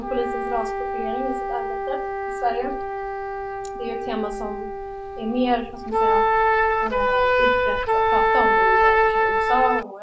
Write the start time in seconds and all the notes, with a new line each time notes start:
0.00 G4
5.91 A4
6.91 B4
7.87 A4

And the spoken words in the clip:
om polisens rasprofilering i sitt arbete i Sverige. Det är ett tema som är mer, vad ska man säga, eh, utbrett att prata om i länder som USA och